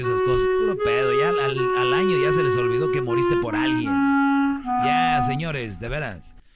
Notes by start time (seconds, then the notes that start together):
0.00 F#4
0.76 G#4
1.54 F#4
3.06 F4
3.46 D#4
3.81 C#4
4.63 B3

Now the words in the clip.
esas cosas? Puro pedo. Ya al, al año ya se les olvidó que moriste por alguien. Ya, señores, de veras.